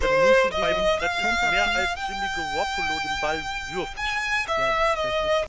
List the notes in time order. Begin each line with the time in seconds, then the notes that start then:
0.01 C5
0.51 D#5
0.99 F5
1.96 G5
3.96 G#5
4.47 E5
4.95 D#5